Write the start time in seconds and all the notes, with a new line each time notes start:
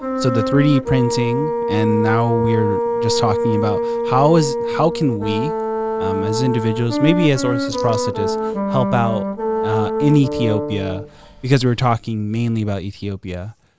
0.00 C4
0.84 A#3
5.19 A3
6.88 D4
7.32 C#4
7.70 B3
8.13 A3
8.53 G3
9.36 A3
10.19 D3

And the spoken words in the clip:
so the 3D printing, and now we're just talking about how is how can we, um, as individuals, maybe as orthos prosthetists, help out uh, in Ethiopia because we were talking mainly about Ethiopia,